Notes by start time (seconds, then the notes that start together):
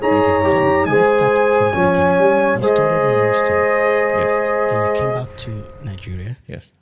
0.00 D#4 G#4 C#5 A#5
0.43 G4
0.85 G#3 G#4 C5 G#5
1.72 F3 C#4 C#5
2.18 G3
2.61 G#3 G#4 C5 D#5